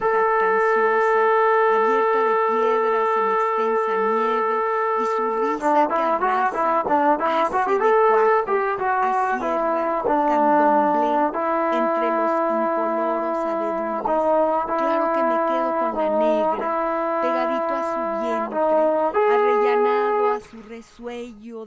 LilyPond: \new Staff \with { instrumentName = "trombone" } { \time 4/4 \tempo 4 = 94 a'1~ | a'1~ | a'8. d'8 e'8 fis'8 e'8 d'8 e'8 fis'16 | g'16 a'4 g'8 fis'4 e'4 d'16~ |
d'4.~ d'16 e'2~ e'16~ | e'2 dis'4 e'4~ | e'4 dis'4 e'2~ | e'4 dis'4 gis'2 | }